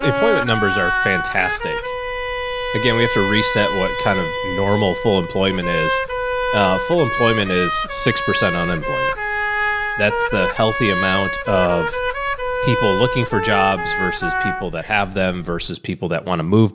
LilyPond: \new Staff \with { instrumentName = "oboe" } { \time 4/4 \tempo 4 = 131 cis'4 fis'2 gis'8 ais'8 | b'1~ | b'1~ | b'16 c''4 b'2 cis''8.~ |
cis''16 dis''4 cis''2 c''8. | gis'2 ais'8 b'8 cis''4~ | cis''4 b'8 ais'8 b'8 cis''8 b'4~ | b'4 a'4 gis'4 fis'4 | }